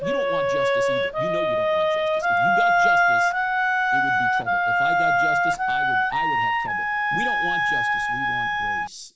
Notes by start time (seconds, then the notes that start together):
0.00 C#5
1.13 D#5
2.21 F5
3.31 F#5
4.44 F5
5.57 F#5
6.11 A#5
6.66 G#5